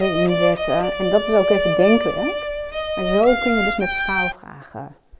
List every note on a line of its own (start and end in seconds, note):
0.00 0.27 D#5
0.28 0.55 D5
0.56 0.83 D#5
0.83 2.71 D5
2.71 3.25 D#5
3.26 3.80 F5
3.80 4.32 G5